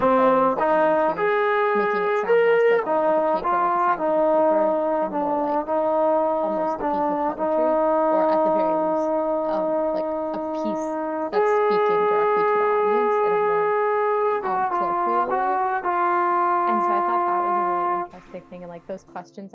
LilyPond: \new Staff \with { instrumentName = "trombone" } { \time 4/4 \tempo 4 = 106 c'4 dis'4 gis'2 | ais'4 dis'4 f'4 dis'4~ | dis'4 d'4 dis'2 | d'4 dis'2.~ |
dis'1 | gis'1~ | gis'4. fis'8 f'4 fis'4 | f'1 | }